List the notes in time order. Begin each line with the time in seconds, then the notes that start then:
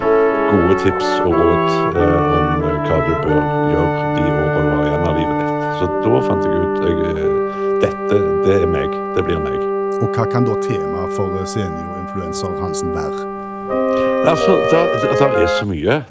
0.00 A3 C#4 E4 A4
0.32 G#3
0.64 F#3 F#4
0.98 D4
1.29 E3 E4 G4 C#5
1.93 D3 F#4 A4 D5
2.59 E4
2.65 E5
2.92 C#3
3.24 D3 D4 F#5
5.83 G3 B4 D5
7.19 G4
13.67 C4 C5 D#5
14.36 A#3 C#5
14.99 G#3 G#4 C5
15.33 F5